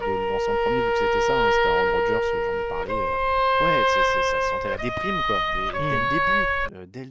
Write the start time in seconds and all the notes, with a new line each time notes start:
0.00 A#4
2.87 C5
4.77 D#5
5.73 C#5